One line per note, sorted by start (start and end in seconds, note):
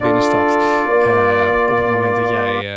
0.00 0.85 D4
0.00 2.62 F4
0.00 0.88 A4
0.00 2.62 D5
0.85 2.62 A#3
0.85 2.62 D5